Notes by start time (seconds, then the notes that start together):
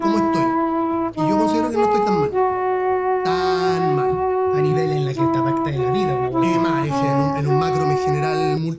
0.00 E4
1.14 D#4
1.72 G#4
2.29 F#4
5.13 E4
5.72 F#4
6.29 E4
6.85 C#4
7.43 F#4